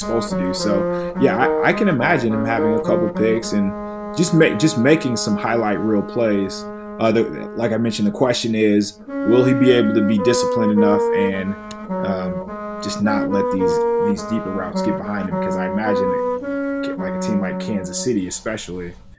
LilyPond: \new Staff \with { instrumentName = "bassoon" } { \time 4/4 \tempo 4 = 106 gis8 fis8 f4 fis8 dis8 gis8 gis,8 | cis8 dis8 f8 fis8 gis2~ | gis1~ | gis1 |
cis'2 b4 ais4 | gis4 fis4 gis4 cis'8 b8 | ais4 gis4 fis8 gis8 fis4 | b4 cis'4 fis2 | }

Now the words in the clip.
supposed to do. So yeah, I, I can imagine him having a couple picks and just make just making some highlight reel plays. Uh, the, like I mentioned, the question is, will he be able to be disciplined enough and um, just not let these these deeper routes get behind him? Because I imagine it, like a team like Kansas City, especially,